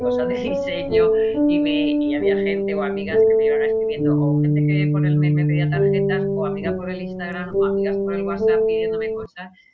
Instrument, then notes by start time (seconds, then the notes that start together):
tuba
0.00 B3
0.45 C#4
0.90 A3
1.33 D4
2.19 G3
3.11 A3
3.97 D3
5.74 G3
6.62 F#3
7.52 G3
8.39 A3